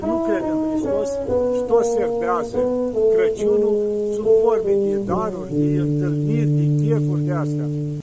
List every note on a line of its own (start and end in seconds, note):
0.02 0.41 E4
0.41 0.83 D#4
0.85 1.27 C#4
1.28 1.67 B3
1.67 2.52 A#3
2.54 2.93 B3
2.93 3.36 A3
3.37 4.22 G#3
4.23 4.63 A3
4.63 5.06 G3
5.09 5.49 F#3
5.49 8.01 D3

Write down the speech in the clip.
nu cred în Hristos și toți serbează Crăciunul sub forme de daruri, de întâlniri, de chefuri de astea.